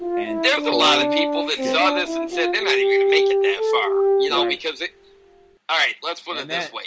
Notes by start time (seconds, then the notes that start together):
0.00 F4
0.25 E4
0.52 D4
1.56 C4
1.78 D4
2.04 E4
2.31 F4
2.57 G4
3.57 A4
3.82 G4
4.32 F4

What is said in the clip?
And there's a lot of people that shit. saw this and said they're not even going to make it that far. You know, Right. because it. All right, let's put and it this way.